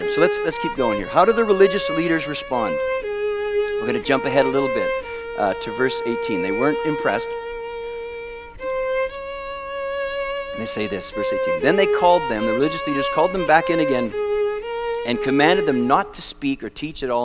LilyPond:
\new Staff \with { instrumentName = "violin" } { \time 4/4 \tempo 4 = 119 gis'4 ais'8 c''8 cis''2~ | cis''4 c''4 gis'2 | ais'4 c''4 ais'2~ | ais'1~ |
ais'4 c''4 cis''2~ | cis''2 c''4 gis'4 | ais'8 c''8 cis''4. c''16 ais'16 c''4 | gis'4 ais'4 gis'2 | }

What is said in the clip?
him. So let's, let's keep going here. How do the religious leaders respond? We're going to jump ahead a little bit uh, to verse 18. They weren't impressed. And they say this, verse 18. Then they called them, the religious leaders called them back in again and commanded them not to speak or teach at all